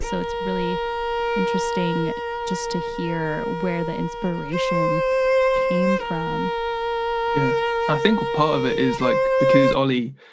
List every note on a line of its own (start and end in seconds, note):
0.02 4.51 A#4
4.51 5.99 C5
5.99 8.99 A#4
9.00 9.75 C5